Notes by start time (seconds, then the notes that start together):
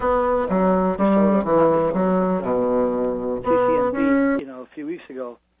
0.00 B3
0.49 F#3
0.97 G3
1.43 E3
1.93 F#3
2.42 B2
3.44 B3
3.92 C#4